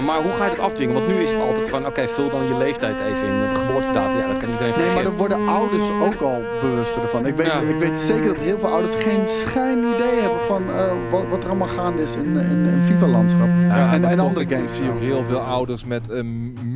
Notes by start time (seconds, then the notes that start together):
0.00 A#3
0.56 A3
1.70 A#3
2.79 C4
4.43 A#3
5.02 G#3
6.13 A#3
7.24 D#3
8.36 A3
9.47 A#3
10.57 A#2
12.25 F3
14.47 A#2